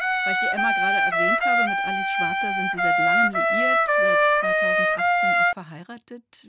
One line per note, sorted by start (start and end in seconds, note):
0.00 0.55 F#5
0.57 1.11 G5
1.11 1.39 E5
1.41 1.66 F5
1.66 2.76 G5
2.77 3.32 F5
3.33 3.87 E5
3.87 4.42 D5
4.42 4.97 D#5
4.98 5.53 F5